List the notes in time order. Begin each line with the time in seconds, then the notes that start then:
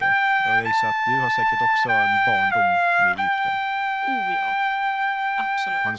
0.00 G5
0.64 A5
1.88 G5
2.51 F5
3.17 G5